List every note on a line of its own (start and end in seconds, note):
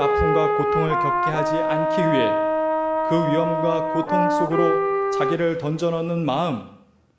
0.00 0.87 G#4
0.89 1.33 F4
1.35 4.06 D#4
4.07 4.50 D4
4.51 5.38 G4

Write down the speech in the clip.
아픔과 고통을 겪게 하지 않기 위해 그 위험과 고통 속으로 자기를 던져넣는 마음,